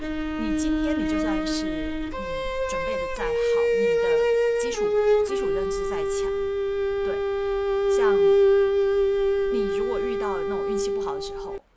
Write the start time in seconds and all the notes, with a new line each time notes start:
0.00 D#4
2.11 C5
3.17 A#4
4.74 G#4
5.27 G4